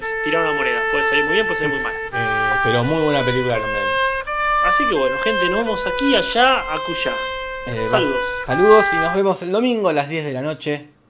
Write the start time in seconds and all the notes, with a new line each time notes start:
0.01 A4
2.11 G4
2.82 B4
3.53 C5
4.26 D5
4.94 C5
5.64 B4
6.37 C5
7.76 B4
8.47 G4